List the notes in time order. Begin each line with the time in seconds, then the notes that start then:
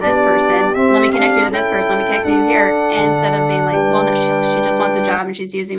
0.00 B3 D4 G4 D5
0.74 C4 E5
1.12 D4 F5
1.47 C#4 E4 A4 G5
2.24 D4 F#5
2.97 D3
3.71 G3 B4 G5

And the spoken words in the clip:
this person. Let me connect you to this person. Let me connect you here. Instead of being like, well, no, she, she just wants a job and she's using